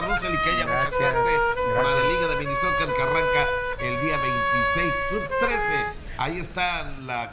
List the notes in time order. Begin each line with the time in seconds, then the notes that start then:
0.00 D#5
0.08 F5
0.21 D#5
0.65 C#5
0.91 B4
1.13 A#4
1.55 B4
2.44 C#5
2.87 B4
3.78 C#5
5.29 C5
5.50 G#4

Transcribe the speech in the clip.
Russell, y que haya mucha suerte para la Liga de Minnesota que arranca el día 26, sub 13. Ahí está la